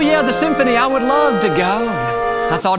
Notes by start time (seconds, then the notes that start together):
0.00 F3 G#4 C5 F5
0.45 D5
0.86 D#3 A#4 D#5 G5
1.74 A#3 D5 F5
2.18 G#4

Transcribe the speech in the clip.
yeah, the symphony, I would love to go. And I thought